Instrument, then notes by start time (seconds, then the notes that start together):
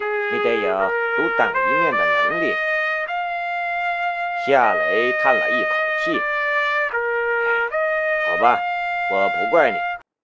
trumpet
0.00 G#4
0.79 A#4
1.54 C5
1.92 D5
2.29 D#5
3.07 F5
4.61 D#5
6.13 D5
6.92 A#4
7.70 D#5
8.43 F5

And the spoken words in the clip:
你得有独当一面的能力，夏雷叹了一口气：“，好吧，我不怪你。